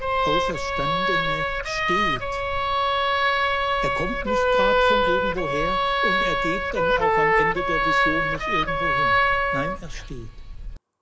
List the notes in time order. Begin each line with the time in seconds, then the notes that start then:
0.00 C5
0.53 C#5
1.64 D#5
2.20 C#5
4.25 B4
5.36 C#5
6.75 B4
7.00 A4
7.55 C#5
8.39 D#5
8.66 C#5